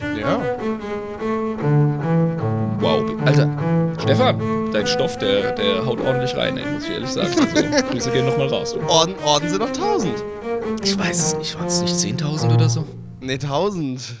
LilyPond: \new Staff \with { instrumentName = "double bass" } { \time 4/4 \tempo 4 = 150 d'8 cis'8 b8 a8 gis4 a4 | d4 e4 a,4 a4 | d4 e4 a,4 a4 | b4 c'8 b8 a4 b4 |
c'8 d'8 e'8 c'8 f'8 e'8 d'8 c'8 | ais2 dis4 dis'8 d'8 | c'8 ais8 gis4 ais8 a8 g8 f8 | dis4 f2 ais,4 | }